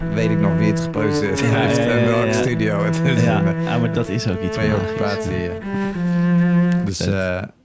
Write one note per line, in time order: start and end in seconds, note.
0.00 0.94 E3
0.94 1.24 D3
1.24 1.86 C#3
1.89 2.50 B2
2.50 4.05 E3
4.05 5.61 A3
5.62 5.94 G3
5.94 6.88 F3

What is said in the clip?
weet ik nog wie het geproduceerd Ja, heeft ja, en welke studio het is. Ja, En, ja, maar dat is ook iets preoccupatie. Dus eh,